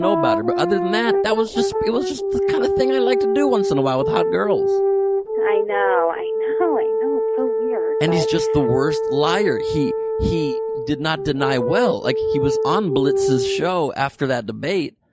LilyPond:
\new Staff \with { instrumentName = "horn" } { \time 4/4 \tempo 4 = 140 e'4 f'4. g'8 a'8 g'8 | a'8 fis'8 g'2.~ | g'4~ g'16 a'4 g'4.~ g'16~ | g'16 a'4 b'4 a'4.~ a'16~ |
a'1~ | a'1~ | a'2 g'8 a'8 b'4 | a'2 g'2 | }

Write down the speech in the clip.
know about her. But other than that, that was just, it was just the kind of thing I like to do once in a while with hot girls. I know, I know, I know. It's so weird. And he's just the worst liar. He, he did not deny well. Like he was on Blitz's show after that debate